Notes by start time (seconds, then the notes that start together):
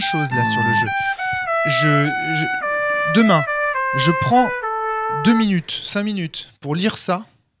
0.00 G5
0.30 A5
0.86 G5
1.17 F#5
1.46 E5
2.04 F#5
2.61 D5
3.19 E5
3.46 D5
3.74 C5
4.34 B4
4.62 A4